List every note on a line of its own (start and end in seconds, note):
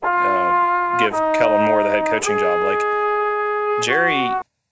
0.03 1.11 F4
1.11 2.22 D#4
2.23 3.87 G#4
3.87 4.42 F#4